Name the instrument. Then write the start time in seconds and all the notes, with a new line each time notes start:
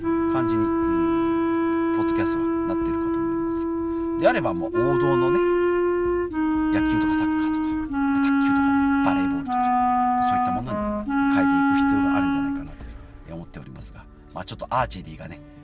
clarinet
0.00 E4
4.71 F4
6.29 D#4
7.88 C#4
9.44 B3
10.63 G#3
11.05 C#4